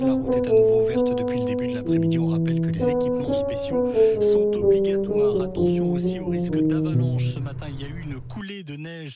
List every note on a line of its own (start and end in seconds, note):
0.00 0.23 C4
0.26 0.48 B3
0.48 0.93 A3
0.93 1.84 B3
1.84 2.77 E3
2.79 3.25 B3
3.27 3.71 C#4
3.71 3.93 B3
3.93 4.15 A3
4.15 4.61 G#3
4.61 5.07 G3
5.09 5.32 G#3
5.32 5.56 F#3
5.57 6.02 F3
6.02 6.25 F#3
6.25 6.48 F3
6.48 6.92 D#3
6.92 7.38 B2